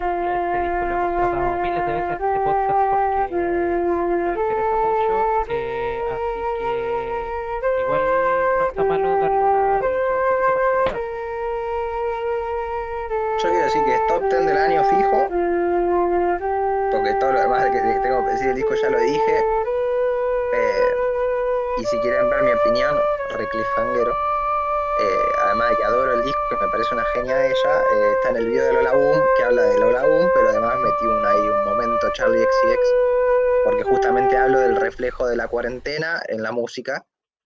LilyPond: \new Staff \with { instrumentName = "flute" } { \time 4/4 \tempo 4 = 55 f'2 g'4 f'4 | a'4 ais'2 c''4 | g'4 c''4 ais'2 | a'4 g'4 f'4 g'4~ |
g'4 a'4 b'2 | d''4~ d''16 cis''8. d''2~ | d''4 c''4 ais'8 c''8 b'8 c''8 | d''4. c''8 b'4 g'4 | }